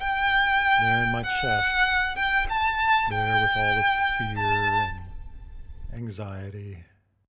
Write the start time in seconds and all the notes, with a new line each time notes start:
0.00 G5
1.23 F#5
2.15 G5
2.49 A5
3.11 G5
4.36 A5